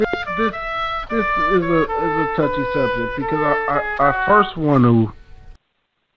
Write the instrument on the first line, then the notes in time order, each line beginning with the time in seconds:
oboe
0.00 F5
0.26 D5
0.52 E5
1.09 D5
1.60 C#5
1.87 A4
2.40 B4
3.20 A4
3.73 G#4
4.01 F#4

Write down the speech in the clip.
this this this is a is a touchy subject because I I, I first want to